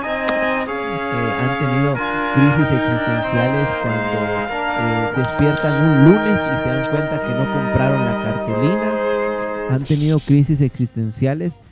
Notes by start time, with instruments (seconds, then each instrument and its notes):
0.00 cello C4, trombone D#4, trumpet D#5, violin G#5
0.66 cello C#4, trombone G#4, trumpet C#5, violin F5
1.94 cello D4, trombone F4, trumpet A#4, violin G#5
2.57 trombone D#4, cello D#4, violin G5
2.93 cello D4
3.23 cello C4, trumpet C5
3.54 cello A#3
3.87 cello G#3, violin F5
4.48 cello A#3, trombone D4, trumpet A#4
5.13 cello D#3, trombone D#4, violin G5
7.21 cello G3, violin D#5
8.47 cello G#3, trumpet G#4, violin C5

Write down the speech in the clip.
Eh, han tenido crisis existenciales cuando eh, despiertan un lunes y se dan cuenta que no compraron la cartulina. Han tenido crisis existenciales